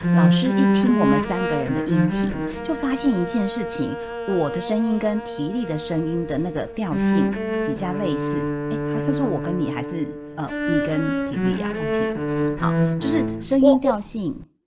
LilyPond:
\new Staff \with { instrumentName = "cello" } { \time 4/4 \tempo 4 = 143 f4 g4 gis4 ais4 | dis8 f8 g8 dis8 ais2~ | ais1~ | ais1~ |
ais8 g4 a4 d4.~ | d1~ | d4 d'4 cis'4 fis8 gis8 | a4 d4 e4 a,4 | }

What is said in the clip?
老师一听我们三个人的音频，就发现一件事情：我的声音跟提力的声音的那个调性比较类似。哎，好像是我跟你，还是呃你跟体力啊？忘记了。好，就是声音调性